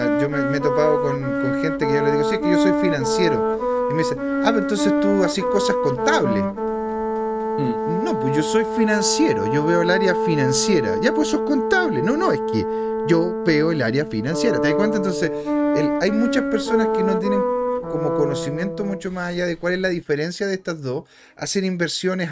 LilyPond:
\new Staff \with { instrumentName = "bassoon" } { \time 4/4 \tempo 4 = 101 d'8 cis'8 b4 cis'4 a4 | d'4 a4 b4 cis'4 | d'4 b4 a8 g8 a4~ | a1~ |
a1~ | a1 | d2 d'4 cis'4 | a4 b4 e2 | }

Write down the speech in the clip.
yo me, he topado con, gente que yo le digo, sí, es que yo soy financiero. Y me dice, ah, pero entonces tú haces cosas contables. Mm. No, pues yo soy financiero, yo veo el área financiera. Ya, pues sos contable. No, no, es que yo veo el área financiera. ¿Te das cuenta? Entonces, hay muchas personas que no tienen como conocimiento mucho más allá de cuál es la diferencia de estas dos, hacer inversiones